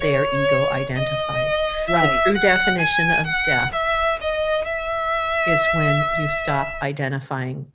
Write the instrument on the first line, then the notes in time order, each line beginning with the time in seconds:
violin
0.00 C#5
0.95 D#5
1.86 E5
2.34 F#5
2.78 G#5
3.24 F#5
3.72 E5
4.20 D#5
4.64 E5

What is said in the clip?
they are ego identified. Right. The true definition of death is when you stop identifying